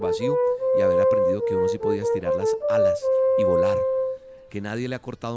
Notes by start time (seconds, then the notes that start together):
0.00 A4
0.19 B4
0.58 C5
1.38 A#4
1.80 A4
2.01 A#4
2.23 C5
2.39 A4
2.61 D5
3.01 C5